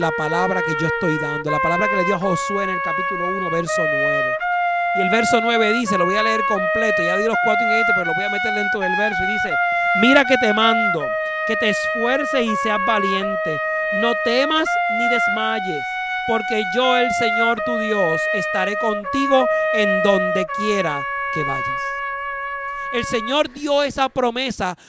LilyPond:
\new Staff \with { instrumentName = "trumpet" } { \time 4/4 \tempo 4 = 82 ais'2 c''4 cis''4~ | cis''4 dis''4 f''2 | cis''4 dis''4 f''4 fis''4 | gis''8 fis''8 f''4 fis''8 f''8 dis''4~ |
dis''4 cis''4 dis''2 | f''4 fis''2 f''4 | dis''2 cis''8 dis''4. | cis''1 | }